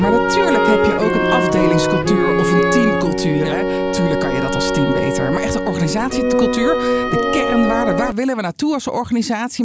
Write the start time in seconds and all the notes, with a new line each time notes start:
0.00 F#3 C#4 A#4
0.51 G#4
1.00 F3 D#4 F#4 C5
1.49 D#3 B4
2.03 F3 C#4 G#4 C#5
3.04 F#3 F#4 A#4
6.09 B3 D#5
7.11 A#3 C#4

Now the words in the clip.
Maar natuurlijk heb je ook een afdelingscultuur of een teamcultuur. Ja. Hè? Tuurlijk kan je dat als team beter. Maar echt de organisatiecultuur, de kernwaarden. Waar willen we naartoe als organisatie?